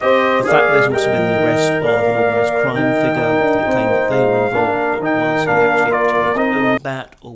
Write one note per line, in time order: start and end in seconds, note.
0.00 0.47 C4
0.00 0.44 G4
0.00 0.46 C5
0.00 0.45 D#5
0.44 0.69 A#3
0.44 0.89 G#4
0.44 0.92 D5
0.44 0.91 F5
0.69 0.91 G#3
0.90 1.12 G3
0.90 3.15 A#4
0.90 1.82 D#5
0.90 1.84 G5
1.12 1.34 F3
1.34 1.80 D#3
1.82 2.73 A#3
1.82 2.73 D5
1.82 2.75 F5
2.74 3.16 D#3
2.74 3.17 D#5
2.74 4.10 G5
3.15 4.52 D#4
3.15 3.39 D#4
3.15 3.62 A#4
3.40 3.62 D4
3.63 3.86 C4
3.63 4.54 C5
3.86 4.08 A#3
4.08 4.54 G#3
4.08 5.01 F5
4.53 4.99 A#3
4.53 4.99 D4
4.53 6.58 A#4
4.99 5.44 D#3
4.99 5.46 D#4
4.99 5.47 G5
5.46 6.34 A#3
5.46 5.89 D4
5.46 5.92 F5
5.89 6.35 F4
5.89 6.37 D5
6.34 6.77 C4
6.34 6.77 D#4
6.34 6.77 D#5
6.58 6.77 A4